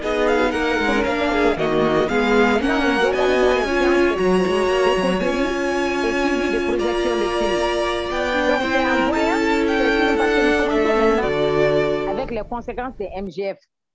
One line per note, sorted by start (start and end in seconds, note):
0.00 0.54 B3
0.00 1.04 D#4
0.00 0.50 G#4
0.00 0.27 D#5
0.27 0.51 F5
0.50 0.79 A#3
0.50 1.29 A#4
0.50 1.03 F#5
0.79 1.05 G#3
1.04 1.56 A#3
1.04 1.56 D4
1.04 1.56 F5
1.31 1.57 G#4
1.56 2.09 D#3
1.56 2.08 A#3
1.56 2.09 F#4
1.56 2.08 D#5
2.08 2.60 G#3
2.08 2.60 B3
2.08 2.61 G#4
2.08 2.60 F5
2.60 3.12 A#3
2.60 2.99 C#4
2.60 3.14 A#4
2.60 3.12 F#5
2.99 3.64 F#4
3.12 3.62 B3
3.12 3.66 D#5
3.12 4.16 G#5
3.62 4.15 C#4
3.62 4.16 F4
3.62 6.78 C#5
4.16 4.45 F#3
4.16 5.20 F#4
4.16 5.19 A#5
4.46 4.67 G#3
4.67 4.93 A#3
4.96 5.22 F#3
5.19 6.79 C#4
5.19 8.33 F4
5.19 6.76 G#5
6.78 8.09 A#3
6.78 8.58 D5
6.78 8.09 A#5
8.10 8.60 B3
8.10 9.12 G5
8.33 8.59 D4
8.58 9.12 C4
8.58 10.41 E4
8.58 8.84 C5
8.87 9.13 A#4
9.12 10.18 C#4
9.12 12.27 A4
9.12 9.64 A5
9.67 10.16 G5
10.16 10.70 D4
10.16 10.68 F#5
10.41 10.94 D4
10.69 11.23 A3
10.69 11.21 E5
10.96 11.19 C#4
11.19 12.27 D3
11.19 12.23 F#4
11.19 12.26 D5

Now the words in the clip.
et, communautaires sont impliqués. Maintenant, nous organisons des séances euh, de causerie et suivi de projections de films. Donc, c'est en voyant ces films parce que nous commençons maintenant avec les conséquences des MGF.